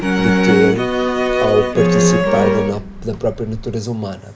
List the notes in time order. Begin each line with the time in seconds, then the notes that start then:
0.00 F#3 C#4 A#4 F#5
0.74 B3 F#4 D#5
1.74 F3 G#4 C#5
2.23 G3 A#3 A#4